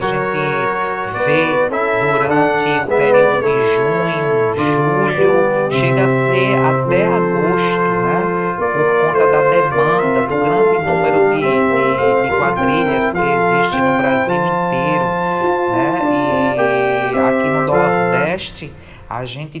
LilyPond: <<
  \new Staff \with { instrumentName = "trumpet" } { \time 4/4 \tempo 4 = 105 cis''2 d''4 e''4 | fis''4 e''8 d''8 cis''2 | d''2 e''2 | c''2. d''4 |
c''4 d''8 e''8 f''2 | e''4 f''4 g''4 f''4 | g''4 a''2.~ | a''4 g''4 e''4 f''4 | }
  \new Staff \with { instrumentName = "horn" } { \time 4/4 ais'2 b'4 a'4~ | a'4 b'4 a'2~ | a'4 g'2. | a'2. ais'4 |
c''4 ais'4 a'4 g'4~ | g'4 c''8 ais'16 a'16 ais'4 a'4 | c''1 | d''2 c''2 | }
  \new Staff \with { instrumentName = "trombone" } { \time 4/4 fis'2. e'4 | d'4 b4 e'2 | f'4 b4 c'2~ | c'4 f'2.~ |
f'2. d'4 | c'4. f'4 e'8 f'4~ | f'8 e'8 f'2.~ | f'4 g'2 a'4 | }
  \new Staff \with { instrumentName = "tuba" } { \time 4/4 fis2 b4 cis'4 | d'4 gis4 a2 | d4 g4 c2 | f2. ais4 |
a4 ais8 c'8 d'8 a8 ais8 g8 | c'8 ais8 a8 g16 f16 c'4 f4 | c'4 f2 f'8 e'8 | d'8 c'8 ais4 c'4 f4 | }
>>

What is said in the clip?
gente vê durante o período de junho, julho, chega a ser até agosto, né? por conta da demanda, do grande número de, de, de quadrilhas que existe no Brasil inteiro. Né? E aqui no Nordeste a gente